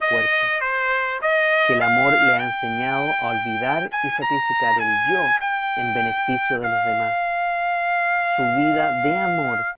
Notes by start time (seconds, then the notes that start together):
0.00 D#5
0.60 C5
1.21 D#5
1.80 F5
2.38 G5
3.91 G#5
4.21 A#5
4.79 G#5
5.40 G5
6.62 F5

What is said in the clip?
cuerpo, que el amor le ha enseñado a olvidar y sacrificar el yo en beneficio de los demás. Su vida de amor